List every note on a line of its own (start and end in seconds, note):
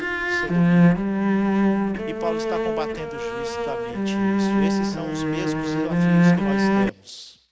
0.00 0.49 F4
0.49 0.96 F3
0.96 1.94 G3
1.97 2.95 A3
2.95 3.93 A#3
3.94 4.92 G3
4.92 5.89 D#3
5.89 6.38 F3
6.38 6.87 G3